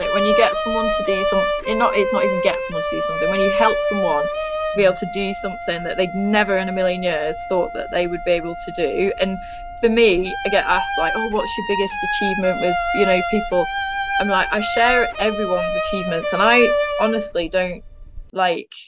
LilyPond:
\new Staff \with { instrumentName = "violin" } { \time 4/4 \tempo 4 = 111 d''4 dis''4 d''4 c''4~ | c''4 d''2. | dis''4 f''2.~ | f''1~ |
f''2. g''4~ | g''4 ais''4 gis''4 f''4~ | f''4 g''2 f''4 | dis''2 d''2 | }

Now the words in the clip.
it? When you get someone to do some it not it's not even get someone to do something. When you help someone to be able to do something that they'd never in a million years thought that they would be able to do. And for me i get asked like oh what's your biggest achievement with you know people? I'm like i share everyone's achievements and i honestly don't like